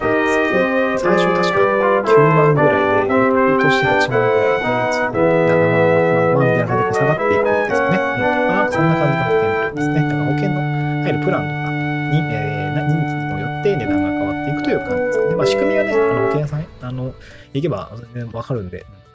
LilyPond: <<
  \new Staff \with { instrumentName = "trumpet" } { \time 4/4 \tempo 4 = 117 dis''2 d''2 | c''4 d''4 e''8 c''8 g''4 | fis''2 e''2~ | e''8 dis''8 cis''8 dis''8 e''8 gis''8 fis''4~ |
fis''4 g''2 fis''4~ | fis''1~ | fis''1~ | fis''2 e''2 | }
  \new Staff \with { instrumentName = "horn" } { \time 4/4 ais'4 c''2 b'4 | a'4 g'2. | c''4 b'4 gis'2~ | gis'4 a'4 b'4 cis''4 |
b'2 a'2~ | a'1~ | a'1~ | a'4 b'2 a'8 g'8 | }
  \new Staff \with { instrumentName = "trombone" } { \time 4/4 g'2 gis'4 g'8 f'8 | e'4 d'4 c'4. d'8 | e'4 dis'4 b2~ | b4 fis'4 e'8 dis'8 cis'4 |
d'4 e'2 d'4~ | d'1~ | d'1~ | d'2. cis'4 | }
  \new Staff \with { instrumentName = "tuba" } { \time 4/4 dis'4 c'4 f4 g4 | a4 b4 c'4. b8 | a4 b4 e2~ | e4 fis4 gis4 ais4 |
b4 e4 a4 d4~ | d1~ | d2. d'4~ | d'8 cis'8 b8 a8 g4 a4 | }
>>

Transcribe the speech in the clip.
だから月、最初確か 9万ぐらいで、翌年8万ぐらいで、次 7万、6万、5万みたいな感じでこう下がっていくんですよね。うん。まあ、なんかそんな感じの保険料ですね。だから保険の入るプランとか、に、えー、任期にもよって値段が変わっていくという感じですかね。まあ仕組みはね、あの保険屋さん、あの、行けば全然わかるんで、